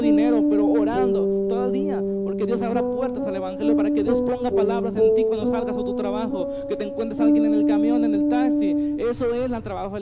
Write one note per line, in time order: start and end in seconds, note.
0.00 0.90 D4
0.93 2.72 G3
2.72 3.16 B3
3.16 3.59 C#4
3.59 4.04 D4
4.06 4.50 B3
4.50 4.95 G3
4.95 5.40 A3
5.41 6.28 B3
6.28 7.17 C#4
7.17 8.96 D4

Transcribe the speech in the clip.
dinero, pero orando todo el día, porque Dios abra puertas al Evangelio para que Dios ponga palabras en ti cuando salgas a tu trabajo, que te encuentres a alguien en el camión, en el taxi. Eso es el trabajo de